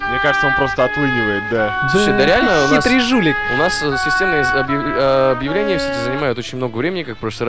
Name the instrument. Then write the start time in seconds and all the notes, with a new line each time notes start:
oboe
0.00 G4
0.77 G#4
1.55 F#4
3.11 G#4
3.90 F#4
4.67 E4
5.03 D#4
5.46 C#4